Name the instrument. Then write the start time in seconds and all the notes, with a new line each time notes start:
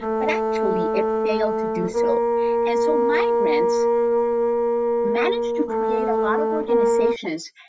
bassoon
0.00 A3
1.92 A#3
5.67 A3
6.67 A#3